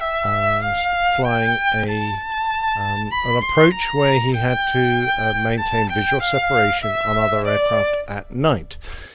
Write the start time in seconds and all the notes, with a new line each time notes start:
0.00 E5
0.62 F5
1.23 G5
1.87 A5
3.11 B5
3.41 C6
3.71 A#5
4.33 G5
5.57 A5
5.89 G5
6.19 F5
6.82 E5
7.44 D5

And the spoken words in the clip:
uh, flying a um, an approach where he had to uh, maintain visual separation on other aircraft at night.